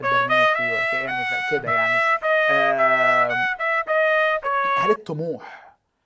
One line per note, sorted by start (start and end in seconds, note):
0.02 0.28 C#5
0.28 0.54 D#5
0.54 1.07 E5
1.07 1.62 F#5
1.66 2.21 E5
2.21 2.76 D#5
2.77 3.29 E5
3.29 3.56 F#5
3.58 3.86 E5
3.87 4.42 D#5
4.42 4.96 C#5